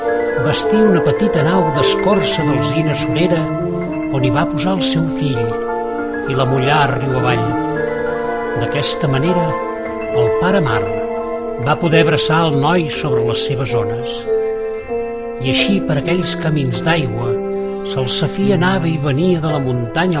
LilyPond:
\new Staff \with { instrumentName = "tuba" } { \time 4/4 \tempo 4 = 101 ais4 a4 ais4 g4 | d4 dis4 f8 dis'8 d'4 | c'4 ais2. | dis16 f16 dis8 ais2.~ |
ais4 a4 ais2 | a4 ais4 a4 ais4 | a4 ais4 c'4 f4~ | f4 g2 c4 | }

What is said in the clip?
vestí una petita nau d'escorça d'alzina sorera on hi va posar el seu fill i la mullà riu avall. D'aquesta manera, el pare mar va poder abraçar el noi sobre les seves ones. I així, per aquells camins d'aigua, Salsafí anava i venia de la muntanya